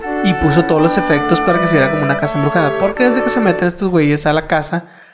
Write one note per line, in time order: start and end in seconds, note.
0.00 0.36 D4
0.00 0.36 F#4
0.00 0.73 A4
0.00 0.74 F#5
0.36 0.72 C#4
0.36 0.73 E4
0.74 1.12 B3
0.74 1.48 D4
0.74 2.21 D5
0.74 1.11 G5
1.13 1.50 A3
1.13 1.47 F#5
1.47 2.22 G3
1.47 2.21 B4
1.47 2.93 E5
2.21 2.94 A3
2.21 2.57 A4
2.21 2.95 C#5
2.57 2.93 G4
2.93 3.67 D3
2.93 3.68 F#4
2.93 3.68 A4
2.93 3.66 D5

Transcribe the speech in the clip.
y puso todos los efectos para que se viera como una casa embrujada. Porque desde que se meten estos güeyes a la casa,